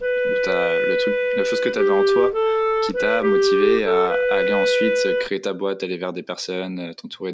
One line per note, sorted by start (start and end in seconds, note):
0.00 1.76 B4
1.77 2.32 G4
2.32 2.91 A4
2.93 3.21 B4
3.21 3.80 G4
3.83 4.09 A4
4.09 5.26 B4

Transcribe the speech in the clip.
ou t'as le truc, la chose que tu avais en toi qui t'a motivé à, aller ensuite créer ta boîte, aller vers des personnes, euh, t'entourer